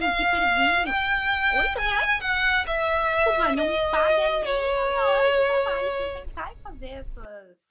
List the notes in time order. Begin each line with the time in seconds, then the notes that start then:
0.00 F5
0.85 G5
1.77 G#5
2.21 F#5
2.66 E5
3.55 D#5
4.45 C#5